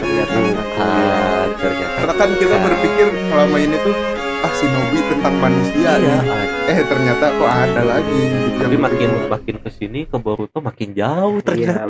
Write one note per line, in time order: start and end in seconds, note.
0.00 0.27 C#3
0.00 0.26 F4
0.00 0.53 C#5
0.00 0.28 G#5
0.26 0.55 F#3
0.26 0.52 C#4
0.26 0.41 F5
0.44 0.54 G#5
0.52 1.58 G#3
0.52 2.08 G#4
0.52 1.56 C5
0.52 1.57 D#5
1.56 1.84 C#4
1.56 3.63 C#5
1.56 2.09 F5
1.86 2.09 C4
2.09 2.61 A#3
2.09 2.62 F#4
2.09 2.60 F#5
2.62 3.12 G#3
2.62 3.09 G#4
2.62 3.13 F5
3.09 3.64 F#3
3.09 3.61 A#4
3.09 4.15 D#5
3.64 4.16 G#3
3.64 4.69 G#4
3.64 4.18 C5
4.15 4.42 C#4
4.15 4.92 C#5
4.15 5.18 F5
4.42 4.67 B3
4.67 4.91 A#3
4.67 5.73 C#4
4.91 5.17 G#3
4.91 5.18 B4
5.19 5.70 F#3
5.19 5.70 A#4
5.19 6.23 D#5
5.70 6.22 G#3
5.70 6.22 C4
5.70 6.74 G#4
6.22 8.28 C#4
6.22 6.50 C#4
6.22 6.75 F5
6.50 6.73 B3
6.73 7.25 A3
6.73 7.25 F#4
6.73 7.27 F#5
7.25 7.51 G#3
7.25 7.52 G#4
7.25 7.80 E5
7.53 7.78 F#3
7.53 7.78 A4
7.78 8.30 G#3
7.78 8.04 F#4
7.78 8.83 D#5
8.05 8.30 A4
8.29 8.81 G#2
8.29 8.80 C4
8.29 8.55 G#4
8.55 8.81 F#4
8.81 9.33 C#3
8.81 9.38 G#3
8.81 9.35 F4
8.81 9.34 C#5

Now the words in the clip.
Ternyata bukan, ternyata. Karena kan kita berpikir selama ini tuh ah Shinobi tentang manusia iya nih. anjing. Eh ternyata kok ada Hmm, lagi gitu yang Tapi lebih makin kuat. makin ke sini ke Boruto makin jauh Iya, ternyata.